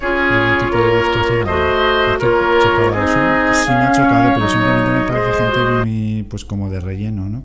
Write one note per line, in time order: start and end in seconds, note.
0.00 0.71 C#4
0.00 1.49 F4
0.00 0.71 G#4
0.00 1.44 C#5
0.71 1.44 A#3
0.71 1.45 A#4
1.44 2.20 A3
1.44 2.22 F#4
1.44 2.19 C5
1.44 2.17 D#5
2.19 2.93 A#3
2.19 2.95 F4
2.19 2.92 A#4
2.19 2.92 C#5
2.92 3.65 C4
2.92 3.66 D#4
2.92 4.02 G#4
2.92 3.65 D#5
3.65 4.39 C#4
3.65 4.37 C#4
3.65 4.39 F5
4.02 5.12 C#5
4.37 5.10 F#3
4.37 5.10 D#4
4.37 5.84 D#5
5.10 5.84 G#3
5.10 5.47 G#4
5.10 5.84 C5
5.47 5.84 F#4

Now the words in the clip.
ningún tipo de gusto hacia nada? ¿No te chocaba eso? Sí me ha chocado, pero simplemente me parece gente muy, pues como de relleno, ¿no?